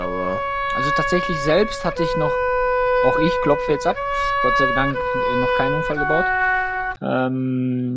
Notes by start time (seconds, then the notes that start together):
0.00 C#5
1.95 B4
3.94 C#5
4.93 B4
5.95 F#4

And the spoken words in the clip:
aber. Also tatsächlich selbst hatte ich noch, auch ich klopfe jetzt ab, Gott sei Dank äh, noch keinen Unfall gebaut. Ähm,